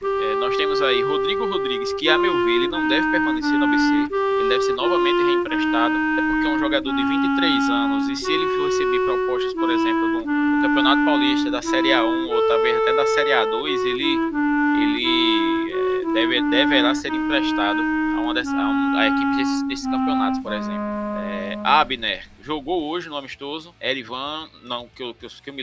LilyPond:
\new Staff \with { instrumentName = "clarinet" } { \time 4/4 \tempo 4 = 88 g'2. f'4 | dis'4 d'4 g'4 f'4 | dis'2 cis'2 | fis'2 e'4 d'4~ |
d'4 e'4 a'2 | fis'8 e'8 d'4 e'4 fis'8 e'8 | d'4 dis'2 cis'4~ | cis'4 c'4 gis2 | }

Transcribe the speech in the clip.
É, nós temos aí Rodrigo Rodrigues, que a meu ver ele não deve permanecer no ABC ele deve ser novamente reemprestado, é porque é um jogador de 23 anos e se ele for receber propostas, por exemplo, do, do Campeonato Paulista, da Série A1 ou talvez até da Série A2, ele, ele é, deve, deverá ser emprestado a uma, das, a, um, a equipe desses, desses campeonatos, por exemplo. É, Abner jogou hoje no amistoso, Erivan, não, que eu, que eu, que eu me